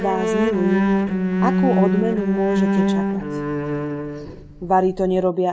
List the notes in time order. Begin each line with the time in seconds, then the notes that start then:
0.00 A3
0.53 G3
1.10 F#3
2.16 G3
3.19 D3